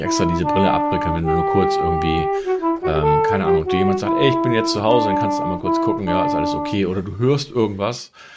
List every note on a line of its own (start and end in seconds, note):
0.00 0.40 E4
0.40 1.21 D4
1.22 2.43 G4
2.43 2.58 F#4
2.58 2.78 E4
2.82 2.92 F#4
2.92 2.99 G4
2.99 3.40 A4
3.42 3.62 G4
3.62 4.01 F#4
4.01 4.81 E4
4.83 5.60 D4
5.60 6.00 E4
6.03 6.83 D4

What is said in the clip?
extra diese Brille abrücken, wenn du nur kurz irgendwie, ähm, keine Ahnung, dir jemand sagt, ey, ich bin jetzt zu Hause, dann kannst du einmal kurz gucken, ja, ist alles okay. Oder du hörst irgendwas